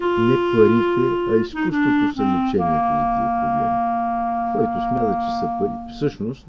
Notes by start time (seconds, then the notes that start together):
0.00 F4
1.52 D#4
1.70 D4
2.14 C4
2.55 A#3